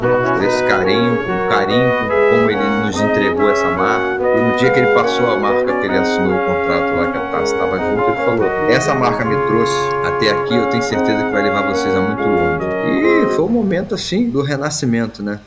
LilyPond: <<
  \new Staff \with { instrumentName = "trumpet" } { \time 4/4 \tempo 4 = 143 fis'4 b'4 cis''2 | dis''4 e''4 fis''4 dis''4 | e''4 fis''4 dis''4 f''4 | fis''4 dis''8 d''8 fis''4 f''4~ |
f''4 fis''2 f''4 | dis''4. cis''2~ cis''8~ | cis''4 f''4 fis''4 f''4 | fis''4 f''4 dis''2 | }
  \new Staff \with { instrumentName = "horn" } { \time 4/4 dis'8 e'8 fis'4. gis'8 ais'4 | b'2 ais'4 gis'4~ | gis'4 fis'2 gis'4 | fis'2 gis'2~ |
gis'4 ais'4. gis'4 cis''8 | ais'4 gis'2.~ | gis'1 | ais'4 f'4 ais'4 gis'8 fis'8 | }
  \new Staff \with { instrumentName = "trombone" } { \time 4/4 b8 cis'8 dis'4 cis'4 fis'4~ | fis'4 gis'4 cis'4 dis'4 | cis'2 b2 | cis'4 b8 cis'8 dis'4 cis'4~ |
cis'2~ cis'8 dis'8 f'8 cis'8 | fis'4. dis'8 f'2~ | f'4 cis'4 dis'4 cis'4~ | cis'2. c'4 | }
  \new Staff \with { instrumentName = "tuba" } { \time 4/4 b,4 b4 ais4 fis4 | b4 gis4 ais4 c'4 | cis'4 ais4 b4 gis4 | ais4 b4 c'4 cis'4~ |
cis'8 c'8 ais8 gis8 ais8 c'8 cis'8 ais8 | fis8 dis8 gis4 cis2~ | cis4 cis'4 c'4 cis'4 | ais4 gis4 fis4 gis4 | }
>>